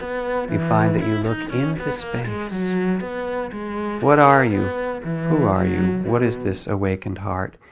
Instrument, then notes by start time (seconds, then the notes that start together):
cello
0.00 B3
0.48 E3
1.01 E4
1.27 D#4
1.49 C#4
1.79 B3
1.99 A#3
2.25 G#3
2.51 F#3
3.00 B3
3.52 G#3
4.01 A#3
4.51 B3
5.04 E3
5.53 F#3
6.04 B2